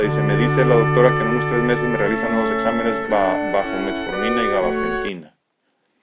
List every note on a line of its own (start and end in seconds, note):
0.00 2.04 D3
0.00 2.03 F#4
0.00 4.09 A4
0.00 2.04 D5
2.04 3.06 A3
2.04 3.07 C#4
2.04 3.08 E5
3.06 3.57 D4
3.06 3.58 D4
3.06 5.09 F#5
3.58 4.07 C#4
3.58 4.08 E4
4.07 4.58 B3
4.07 5.09 F#4
4.07 4.61 D5
4.60 5.09 A3
4.60 5.09 C#5